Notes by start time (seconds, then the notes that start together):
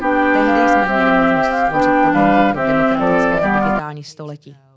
0.00 B3 D4 G4 G5
0.45 F5
0.85 C4 E5
1.50 F5
1.72 B3 D4 G5
2.13 G3 B4 F5
2.54 C4 G4 E5
2.99 F3 A4 D5
3.40 G3 B3 G4
3.61 F4